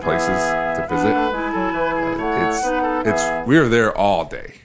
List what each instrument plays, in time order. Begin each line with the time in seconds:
0.00 bassoon E3, clarinet B3, oboe G#4, flute E5
0.88 bassoon B3, clarinet D4, oboe B4, flute F#5
1.13 bassoon A3
1.31 bassoon G#3, clarinet E4, flute G#5
1.52 bassoon F#3, oboe A4
1.72 bassoon E3, oboe B4
1.95 oboe G#4
2.17 bassoon A3, oboe C#5, flute F#5
2.61 bassoon B3, clarinet D#4, oboe B4
2.82 oboe A4
3.02 bassoon E3, clarinet B3, oboe G#4, flute E5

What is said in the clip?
places to visit. Uh, it's it's we were there all day.